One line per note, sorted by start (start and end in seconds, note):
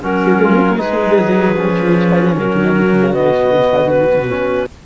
0.00 0.79 F#3
0.00 0.78 C#4
0.00 0.42 F#4
0.00 0.78 A#4
0.42 0.76 F4
0.76 1.17 G#3
0.76 1.54 D#4
0.76 2.35 G#4
0.76 2.34 B4
1.17 1.56 F#3
1.56 2.34 F3
1.56 3.12 C#4
2.35 3.12 F#3
2.35 4.66 F#4
2.35 3.13 A#4
3.12 4.66 B2
3.12 4.28 B3
3.12 3.89 D#5
3.89 4.66 B4
4.28 4.66 C#4